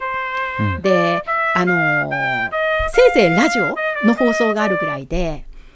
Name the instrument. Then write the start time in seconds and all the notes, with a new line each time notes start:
trumpet
0.00 C5
0.84 D5
1.26 E5
1.66 F5
2.10 G5
2.51 D#5
2.93 F5
3.75 D#5
3.95 D5
4.16 D#5
4.58 D5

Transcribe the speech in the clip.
うん、であのー、せいぜいラジオの放送があるぐらいで